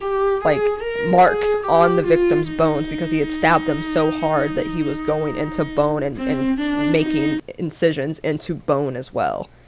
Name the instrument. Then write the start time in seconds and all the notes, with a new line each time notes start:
viola
0.01 G4
0.40 G#4
0.80 A#4
1.25 G#4
1.63 G4
2.03 F4
2.44 D#4
6.17 C4
6.57 D4
6.99 D#4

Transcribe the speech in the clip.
like marks on the victim's bones because he had stabbed them so hard that he was going into bone and, and making incisions into bone as well.